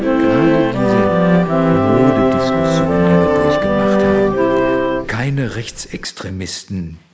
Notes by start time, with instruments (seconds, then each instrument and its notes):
0.00 cello A3, saxophone C4, viola E4, clarinet C5
0.73 cello G3, saxophone B3, viola G4, clarinet D5
1.10 cello F3
1.47 cello E3, saxophone C4, clarinet E5
1.82 cello D3
2.16 cello C3
2.53 cello E3
2.85 cello F3, viola A4, clarinet D5
3.24 cello D3
3.59 cello G3, saxophone B3, viola G4
4.32 cello C3, saxophone E4, clarinet C5